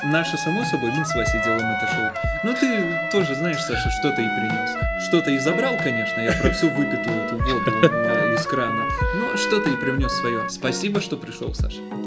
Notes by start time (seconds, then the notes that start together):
0.00 G#5
1.08 E5
1.58 F#5
2.13 E5
3.71 F#5
4.74 E5
7.39 C#5
7.90 D5
8.44 C#5
8.97 B4
10.01 C#5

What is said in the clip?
Наша, само собой, мы с Васей делаем это шоу. Но ты тоже знаешь, Саша, что-то и принес. Что-то и забрал, конечно. Я про всю выпитую эту воду из крана. Но что-то и привнес свое. Спасибо, что пришел, Саша.